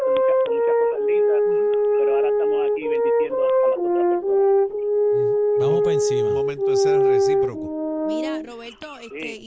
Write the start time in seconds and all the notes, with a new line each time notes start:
0.00 C5
0.47 A#4
0.93 G#4
2.82 A#4
3.29 C5
3.76 F4
4.21 G4
4.70 G#4
6.57 G4
7.52 D#4